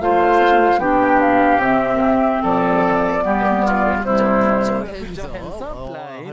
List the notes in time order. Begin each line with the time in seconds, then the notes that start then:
0.00 A3 F4 C5 F5
0.77 B3 D4 G4 G5
1.20 F5
1.57 C4 E5
2.42 F3 A4 D5
3.20 G3 B3 G4
3.65 F4
4.04 C3 G3 E4 C5